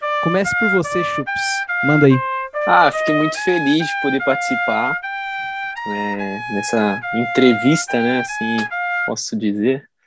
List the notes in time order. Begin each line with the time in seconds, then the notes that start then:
0.01 D5
0.44 F5
0.83 D5
1.25 G5
1.67 F5
2.10 C5
2.53 D5
2.92 D#5
3.34 G#5
3.79 G5
4.19 F5
5.02 G5
5.75 A#5
6.18 G#5
7.02 F5
7.87 G5
8.28 G#5
8.70 F5